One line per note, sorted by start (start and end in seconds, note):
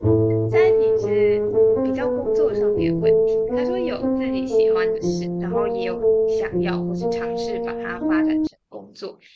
0.01 0.51 A2
0.51 1.01 A3
1.01 1.51 G#3
1.53 1.75 A3
1.75 1.98 C4
1.98 2.23 B3
2.24 2.49 A3
2.49 2.74 G#3
2.76 3.00 E3
3.00 3.48 A3
3.48 3.98 B3
4.01 4.50 C4
4.50 5.00 A3
5.02 5.50 F3
5.50 6.00 A#3
6.00 6.50 A3
6.52 7.00 F3
7.00 8.00 A#3
8.00 8.47 D#4